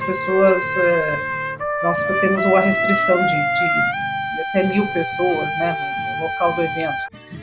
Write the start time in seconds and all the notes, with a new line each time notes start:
0.00 C5
1.59 D5
2.36 E5
3.14 F5
3.92 G5